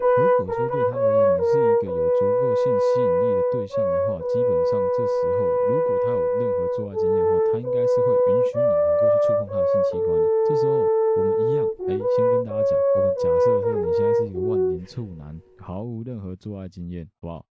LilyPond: \new Staff \with { instrumentName = "horn" } { \time 4/4 \tempo 4 = 130 b'4 ais'8 b'8 cis''4 ais'4 | b'1 | cis''4 b'2.~ | b'2. a'4~ |
a'8 b'2 d''4.~ | d''8 cis''4 a'2~ a'8~ | a'4. fis'8 b'4 cis''4~ | cis''8 b'4 ais'16 gis'16 ais'4 fis'4 | }